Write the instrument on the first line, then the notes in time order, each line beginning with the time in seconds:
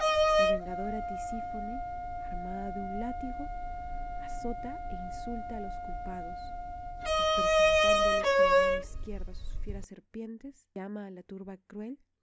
violin
0.00 D#5
0.59 F5
7.05 D#5
8.23 C#5